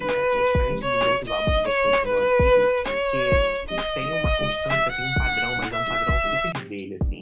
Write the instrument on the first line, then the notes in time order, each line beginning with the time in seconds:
violin
0.00 B4
0.81 C#5
1.26 D#5
1.65 C#5
2.05 B4
2.84 C#5
3.68 D#5
4.69 E5
4.89 F#5
5.72 E5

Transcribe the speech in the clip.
É, é diferente dos outros álbuns que a gente mencionou aqui, porque tem uma constância, tem um padrão, mas é um padrão super dele, assim.